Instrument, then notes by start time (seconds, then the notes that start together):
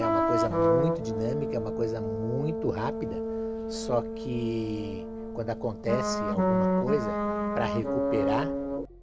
bassoon
0.00 E4
0.50 E3
0.96 A3
5.86 G#3
6.35 F#3
6.85 G#3
7.82 C#3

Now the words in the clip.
É uma coisa muito dinâmica, é uma coisa muito rápida só que quando acontece alguma coisa, para recuperar